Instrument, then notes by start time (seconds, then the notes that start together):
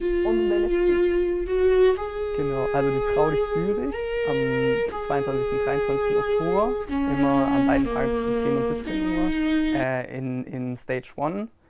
viola
0.00 F4
1.46 F#4
1.97 G#4
3.92 A#4
4.91 G#4
6.88 C#4
7.85 A#3
8.86 D#4